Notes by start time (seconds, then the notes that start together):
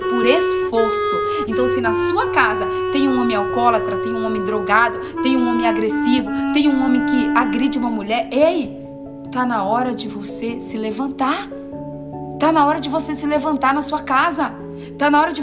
0.00 F#4
0.74 G#4
1.48 F#4
1.81 F4
2.17 F#4
5.13 E4
5.85 D4
6.22 C#4
6.60 D4
8.05 C#4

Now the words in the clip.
por esforço. Então, se na sua casa tem um homem alcoólatra, tem um homem drogado, tem um homem agressivo, tem um homem que agride uma mulher, ei, tá na hora de você se levantar. Tá na hora de você se levantar na sua casa. Tá na hora de